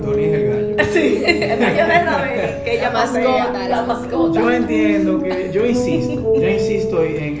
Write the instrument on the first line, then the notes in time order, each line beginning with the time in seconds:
tuba
0.00 G#3
2.05 C#4
3.09 B3
4.13 E4
4.65 D#4
5.15 C#4
5.71 B3
6.22 A3